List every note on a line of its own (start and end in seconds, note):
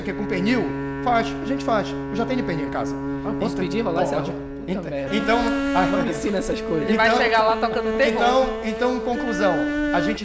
0.00 5.07 C#3
5.07 6.07 C#4
6.07 9.12 A3
9.13 10.15 D4